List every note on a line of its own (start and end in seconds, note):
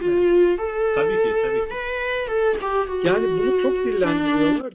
0.00 0.58 F4
0.58 1.70 A4
1.70 2.27 B4
2.27 2.56 A4
2.61 2.87 G4
2.87 4.02 F#4
4.02 4.60 D4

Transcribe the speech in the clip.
miyim? tabii ki, tabii ki. Yani bunu çok dillendiriyorlar